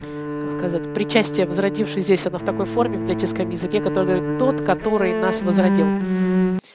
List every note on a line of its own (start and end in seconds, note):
0.01 2.37 D3
2.37 3.57 A2
3.59 4.79 D3
4.81 5.40 A3
5.40 5.99 G3
5.99 6.59 F#3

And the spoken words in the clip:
как сказать, причастие, возродившее здесь, оно в такой форме в греческом языке, который говорит «тот, который нас возродил».